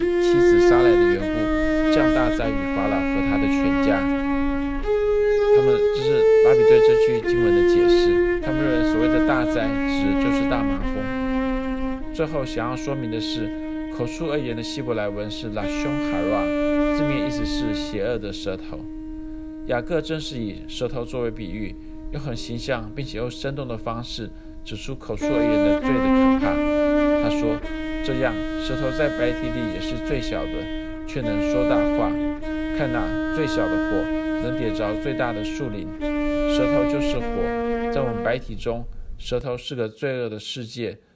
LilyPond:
\new Staff \with { instrumentName = "viola" } { \time 4/4 \tempo 4 = 50 f'4 dis'4 cis'2 | gis'4 a'4 f'4 dis'4 | cis'4 c'4 dis'2~ | dis'4 d'2 dis'4~ |
dis'1~ | dis'4 d'8 c'8 d'4 dis'4~ | dis'2 d'4 dis'4~ | dis'2 d'4 ais4 | }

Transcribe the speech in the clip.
妻子撒莱的缘故，降大灾于法老和他的全家。他们这是拉比对这句经文的解释。他们认为所谓的大灾指的就是大麻风。最后想要说明的是。口出恶言的希伯来文是 Lashon Hara，字面意思是邪恶的舌头。雅各正是以舌头作为比喻，用很形象并且又生动的方式指出口出恶言的罪的可怕。他说：“这样，舌头在白体里也是最小的，却能说大话。看那，最小的火能点着最大的树林。舌头就是火，在我们白体中，舌头是个罪恶的世界，